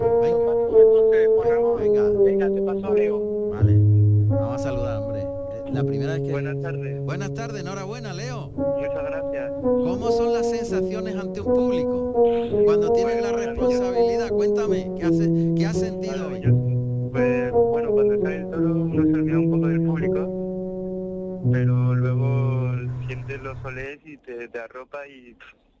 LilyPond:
\new Staff \with { instrumentName = "tuba" } { \time 4/4 \tempo 4 = 84 ais4 a4 ais8 gis8 g4 | gis4 gis,4 cis'2 | cis1 | cis'4. b8 ais4 fis4 |
b4 ais8 gis8 ais4 b8 ais8 | gis8 fis8 e4 fis4 b,4 | b8 ais8 gis8 fis8 e8 dis8 e4 | fis2 b,2 | }